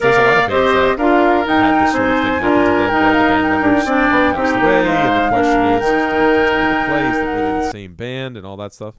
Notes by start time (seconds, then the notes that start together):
0.00 A#3 A#4 D5 F5
0.48 C4 G4 C5 D#5
0.97 D4 F4 A#4 F5
1.44 D#4 G5
1.92 C4 C5 G#5
2.39 D4 F4 A#4
2.89 D#4 G5
3.13 F5
3.42 G5
3.61 D4
3.85 C4 D4 D5
4.10 B3
4.34 C4 D#4 G4
4.59 A#3
4.83 G#3 C5 F5
5.32 A#3 D4 A#4
5.79 D#3 D#4 G5
7.24 F#5